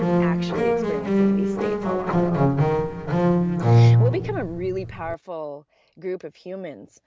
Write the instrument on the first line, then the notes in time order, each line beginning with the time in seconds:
double bass
0.00 F3
0.56 A#3
0.82 G#3
1.05 G3
1.60 G#3
1.83 F#3
2.11 F3
2.35 C#3
2.59 D#3
3.11 F3
3.62 A#2